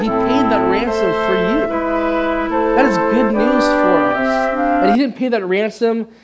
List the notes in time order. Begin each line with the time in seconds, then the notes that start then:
0.00 A2 E4 A4
0.06 C4
0.84 A3 A4 C5 E5
1.68 G#3 E4 B4
2.48 A3 A4 C5
3.32 B3 D4 G4 D5
4.14 C4 E5
4.52 D4 F5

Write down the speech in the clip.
He paid that ransom for you. That is good news for us. And he didn't pay that ransom